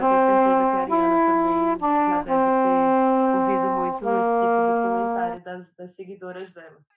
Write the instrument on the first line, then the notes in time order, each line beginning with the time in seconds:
saxophone
0.00 C4
0.87 E4
1.78 D4
2.25 C4
4.01 A#3